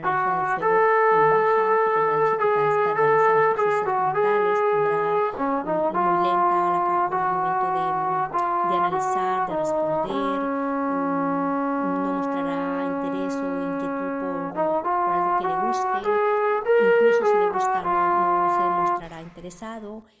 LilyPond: \new Staff \with { instrumentName = "trombone" } { \time 4/4 \tempo 4 = 101 fis'4 a'2. | gis'4 a'4 gis'8 fis'8 gis'4~ | gis'4 cis'8 dis'8 f'2 | fis'2 f'4 fis'4 |
dis'4 cis'2.~ | cis'1~ | cis'8 dis'8 f'4 fis'4 gis'4 | ais'4 gis'8 fis'8 f'2 | }